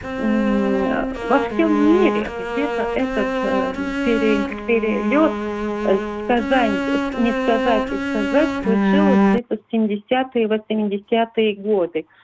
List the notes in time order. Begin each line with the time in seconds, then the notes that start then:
0.02 C4
1.15 A#3
1.50 G#3
2.26 A#3
2.99 C4
3.74 C#4
4.49 G#3
6.37 C#4
7.12 C4
7.88 C#4
8.64 G3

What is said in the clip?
во всем мире где-то этот э, пере, перелет э, сказать, не сказать и сказать случилось где-то в 70-е, 80-е годы.